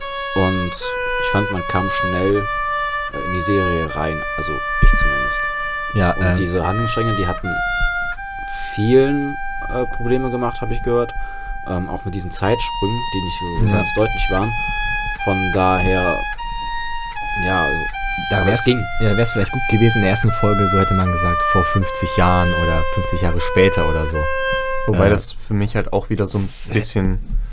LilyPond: \new Staff \with { instrumentName = "oboe" } { \time 4/4 \tempo 4 = 77 cis''4 b'4 cis''4 d''4 | cis''4 d''2.~ | d''8 dis''4 f''4 g''4.~ | g''1 |
ais''4. gis''8 g''8 gis''4 g''8 | gis''4 ais''4 gis''4 g''4 | f''4 g''4 e''4 d''4 | c''2 b'4 c''4 | }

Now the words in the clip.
Und ich fand, man kam schnell äh, in die Serie rein. Also ich zumindest. Ja, Und ähm, diese Handlungsstränge, die hatten vielen äh, Probleme gemacht, habe ich gehört. Ähm, auch mit diesen Zeitsprüngen, die nicht so Ja. ganz deutlich waren. Von daher, ja, also, da wär's, es ging. Ja, wäre es vielleicht gut gewesen in der ersten Folge, so hätte man gesagt, vor 50 Jahren oder 50 Jahre später oder so. Wobei Äh, das für mich halt auch wieder so ein bisschen